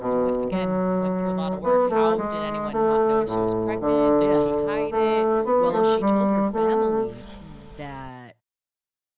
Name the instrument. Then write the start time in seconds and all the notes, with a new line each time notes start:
bassoon
0.00 B2
0.50 F#3
1.63 B3
1.89 A3
2.17 G#3
2.72 A3
3.26 A2
3.81 D3
4.90 A3
5.44 B3
5.71 A3
6.00 G3
6.52 A3